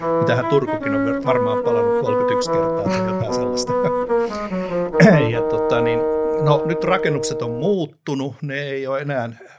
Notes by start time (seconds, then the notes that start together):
0.00 E3
0.40 E4
0.66 D#4
0.80 C#4
1.24 B3
1.63 A#3
2.03 B3
2.44 E3
2.83 F#3
3.26 B2
3.65 B3
4.08 A#3
4.29 G#3
4.49 F#3
4.68 F3
4.91 D#3
5.09 D3
5.31 D#3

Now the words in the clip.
Mitähän Turkukin on varmaan palannut 31 kertaa tai jotain sellaista. Ja tota, niin, no, nyt rakennukset on muuttunut, ne ei ole enää